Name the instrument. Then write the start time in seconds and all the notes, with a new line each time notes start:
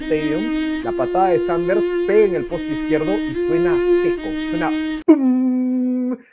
viola
0.00 D#4
0.82 F4
2.51 D#4
3.34 F4
4.17 D#4